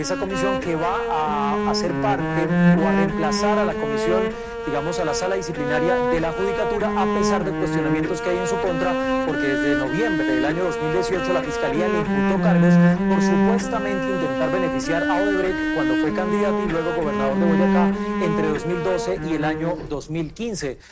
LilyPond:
\new Staff \with { instrumentName = "cello" } { \time 4/4 \tempo 4 = 97 cis'8 c'8 ais4 gis4 cis8 dis8 | f8 g8 gis4 a4 ais4~ | ais4 b4 ais4 gis4 | dis4 ais4 c'4 d'4 |
dis'4 ais4 c'8 ais8 gis8 g8 | f4 g4 c'2 | d'4 dis'4 gis4 ais8 gis8 | g4 gis4 ais4 dis4 | }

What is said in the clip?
esa comisión que va a, a ser parte o a reemplazar a la comisión, digamos, a la sala disciplinaria de la Judicatura a pesar de cuestionamientos que hay en su contra, porque desde noviembre del año 2018 la Fiscalía le imputó cargos por supuestamente intentar beneficiar a Odebrecht cuando fue candidato y luego gobernador de Boyacá entre 2012 y el año 2015.